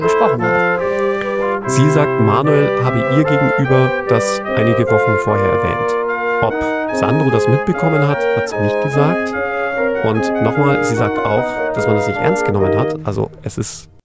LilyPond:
<<
  \new Staff \with { instrumentName = "trumpet" } { \time 4/4 \tempo 4 = 148 c''4 f''4 d''2 | c''2 d''4 e''4 | f''4 g''4 d''4 dis''4 | f''4 d''2 f''4 |
fis''4 gis''2 f''4 | g''4 gis''2 f''4~ | f''8 fis''8 gis''8 fis''8 f''4 fis''4~ | fis''4 f''2 dis''4 | }
  \new Staff \with { instrumentName = "horn" } { \time 4/4 a'8 b'8 c''2 b'4 | g'2 b'4 c''4~ | c''4 d''8 c''8 b'4 c''4~ | c''4 ais'2.~ |
ais'4 gis'4 c''4 cis''4~ | cis''4 c''4 dis''4 cis''4~ | cis''4 dis''4 ais'2 | dis''8 cis''8 b'4 ais'8 gis'8 g'4 | }
  \new Staff \with { instrumentName = "trombone" } { \time 4/4 e'4 a'4 g'4. f'8 | e'2 g'2 | a'4 g'2. | f'1 |
dis'2 gis'2 | ais'4 dis'4 gis'2 | ais'4 gis'2 fis'8 f'8 | dis'2 d'4 ais4 | }
  \new Staff \with { instrumentName = "tuba" } { \time 4/4 a4 f4 g2 | c2 g4 c'8 b8 | a4 b4 g4 c'8 ais8 | a4 ais2. |
dis'4 c'4 gis4 cis'4 | ais4 gis4 c'4 cis'4 | c'8 ais8 c'4 d'4 dis'8 cis'8 | b8 ais8 gis4 ais4 dis4 | }
>>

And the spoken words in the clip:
gesprochen hat. Sie sagt, Manuel habe ihr gegenüber das einige Wochen vorher erwähnt. Ob Sandro das mitbekommen hat, hat sie nicht gesagt. Und nochmal, sie sagt auch, dass man das nicht ernst genommen hat. Also es ist